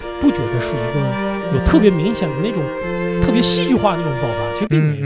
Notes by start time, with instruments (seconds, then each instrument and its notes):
0.00 cello A#3, viola F4, violin A#4 D5
0.48 cello A3
0.94 cello G3, viola G4
1.43 cello F3
1.87 cello D#3, violin C5
2.80 cello F3, viola F4, violin A4
3.72 cello A#3, violin A#4 D5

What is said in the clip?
不觉得是一个有特别明显的那种特别戏剧化那种爆发，其实并没有。